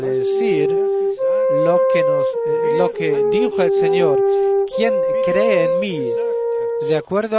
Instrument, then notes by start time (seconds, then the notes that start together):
horn
0.00 G4
1.17 C5
2.33 A#4
2.94 G#4
3.50 G4
4.71 C5
5.88 A#4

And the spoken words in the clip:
de decir lo que nos, eh, lo que dijo el Señor. ¿Quién cree en mí? De acuerdo